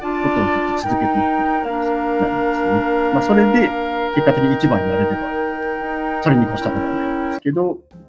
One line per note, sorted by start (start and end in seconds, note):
0.00 0.84 D4
0.00 0.83 F4
0.00 0.82 D5
0.00 0.82 A5
0.82 1.66 D#4
0.82 1.63 D#4
0.82 7.39 A#4
0.82 1.64 G5
1.63 4.09 A#3
1.63 4.14 D4
1.63 4.10 F5
4.11 5.79 D#3
4.11 6.58 D#4
4.11 7.39 G5
5.79 6.60 D#4
6.58 7.39 C#4
6.58 7.39 E4